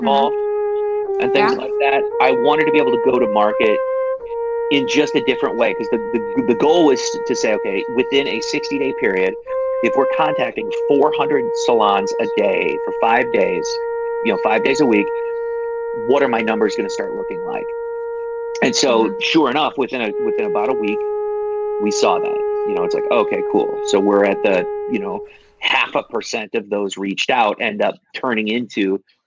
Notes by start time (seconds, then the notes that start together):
0.00 G#4
1.05 G4
1.58 G#4
2.11 A#4
3.14 C5
4.20 A#4
9.45 C5
10.56 A#4
20.01 G#4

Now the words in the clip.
involved mm-hmm. and things yeah. like that. I wanted to be able to go to market in just a different way because the, the the goal was to say, okay, within a 60 day period, if we're contacting 400 salons a day for five days, you know, five days a week, what are my numbers going to start looking like? And so, mm-hmm. sure enough, within a within about a week, we saw that. You know, it's like, okay, cool. So we're at the, you know, half a percent of those reached out end up turning into,